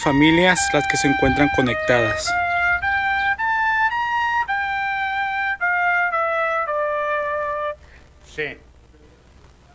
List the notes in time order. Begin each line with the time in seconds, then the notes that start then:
0.00 A#5
0.56 G5
1.65 D#5
2.25 F5
2.81 G5
3.38 A5
3.90 A#5
4.47 G5
5.60 F5
6.11 E5
6.67 D5